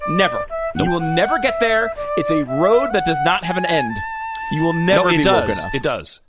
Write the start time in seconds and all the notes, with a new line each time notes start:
0.00 D5
0.49 E5
0.74 F#5
0.85 G5
0.98 F#5
1.46 E5
1.96 D5
2.47 E5
2.89 F#5
3.42 G#5
3.88 A5